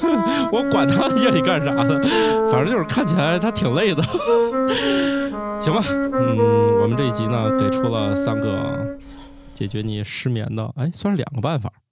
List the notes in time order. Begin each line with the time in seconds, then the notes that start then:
0.00 E4
0.53 C#4
1.05 C4
1.55 C#4
2.09 A3
2.62 G#3
4.25 A#3
4.50 C4
4.77 C#4
5.31 G#3
5.82 C#4
6.11 C4
6.35 A#3
6.90 G#3
7.40 C4
7.91 C#4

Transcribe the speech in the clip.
我管他夜里干啥的，反正就是看起来他挺累的。行吧，嗯，我们这一集呢给出了三个解决你失眠的，哎，算是两个办法，